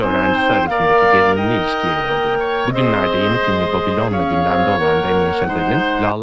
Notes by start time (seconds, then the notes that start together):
0.00 C4 D#4 C5 G#5
0.35 G5
0.66 A#3 A#4 D5 F5
1.35 D#4 D#5 G5
2.07 A#3
2.39 C#5
2.69 C4 G#4 C5 D#5
3.40 G#3
4.09 C#4 C#5 F5
4.47 C4
4.77 A#3 A#4 F#5
5.45 G#3 D#4 C5